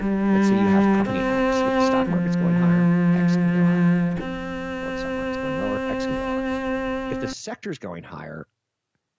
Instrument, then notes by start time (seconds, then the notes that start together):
cello
0.00 G3
1.05 C4
2.06 F3
4.20 C4